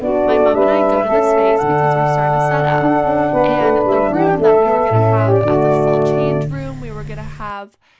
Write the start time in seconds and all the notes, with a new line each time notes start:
0.00 B3 D4 F#4 D5
0.28 A3
0.53 G3 B4 E5
1.05 A3 C#4 A4
1.57 D3 D4 F#5
2.80 D4
3.04 C#4
3.31 B3 B4
3.61 A3
3.85 G3 E5
4.10 E3 G4 F#5
4.23 G5
4.38 A3 A4 E5
4.64 B3
4.90 A2 C#4
5.23 G4
5.30 D5
5.42 D3 A3 F#4